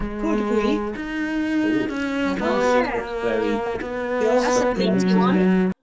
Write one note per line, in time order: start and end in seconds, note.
0.00 0.94 G#3
0.96 1.89 D#4
1.89 2.36 C#4
2.39 2.84 B3
2.84 3.80 A#3
3.81 4.76 B3
4.76 5.71 F#3